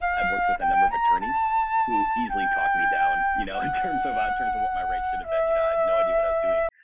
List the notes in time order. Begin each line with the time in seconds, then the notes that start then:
0.00 F5
0.60 G5
0.90 A#5
1.19 A5
2.29 G5
3.51 F#5
5.24 E5